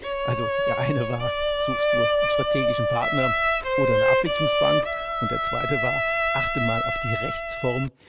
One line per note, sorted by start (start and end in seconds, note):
0.02 1.20 C#5
1.20 3.01 D5
3.01 3.62 E5
3.63 4.24 C5
4.25 4.84 D5
4.84 7.87 E5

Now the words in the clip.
also der eine war, suchst du einen strategischen Partner, oder eine Abwicklungsbank. Und der zweite war, achte mal auf die Rechtsform,